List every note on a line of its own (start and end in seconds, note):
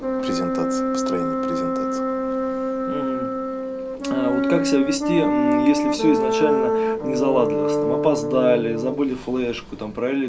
0.00 3.98 C4
3.98 4.98 C#4
4.99 5.97 D4
5.97 6.97 A3
6.98 8.98 D3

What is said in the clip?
презентации, построения презентации. А вот как себя вести, если все изначально не заладилось, там опоздали, забыли флешку, там пролили